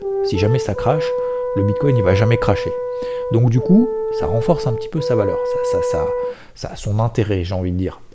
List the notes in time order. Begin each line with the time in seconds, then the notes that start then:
0.00 G4
0.33 A4
0.73 B4
3.54 A4
4.94 B4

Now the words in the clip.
si jamais ça crache, le bitcoin il va jamais cracher. Donc du coup, ça renforce un petit peu sa valeur, ça, ça, ça, ça son intérêt, j'ai envie de dire.